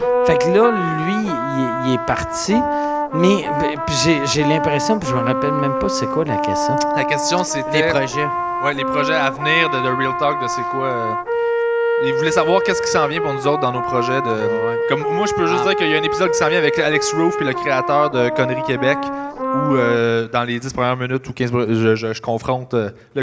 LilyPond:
\new Staff \with { instrumentName = "trombone" } { \time 4/4 \tempo 4 = 96 b4 fis'4 e'2 | d'4 c'8 d'8 e'4 d'4 | c'2 d'2 | dis'4 f'4 c'4 f'4~ |
f'2 ais'2~ | ais'4 gis'8 fis'8 f'4 ais'4 | gis'2 ais'4 gis'4 | f'4 dis'4 cis'4 c'4 | }